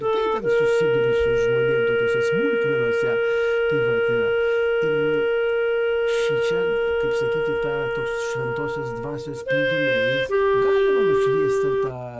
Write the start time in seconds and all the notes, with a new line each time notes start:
0.00 A4
0.42 A#4
9.46 C5
10.29 G4